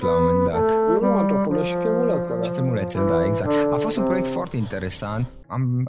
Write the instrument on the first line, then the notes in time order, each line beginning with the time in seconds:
bassoon
0.00 B3
0.52 A3
1.00 G3
1.48 F3
2.93 E3
3.43 D3
3.93 C3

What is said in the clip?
la un moment dat. Nu numai topurile, și filmulețele. Și filmulețele, da, exact. A fost un proiect foarte interesant. Am,